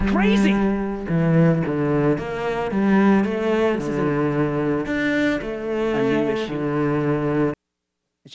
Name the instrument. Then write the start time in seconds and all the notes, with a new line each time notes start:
cello
0.00 G3
1.08 E3
1.66 D3
2.18 A#3
2.71 G3
3.24 A3
3.78 D3
4.86 D4
5.41 A3
6.48 D3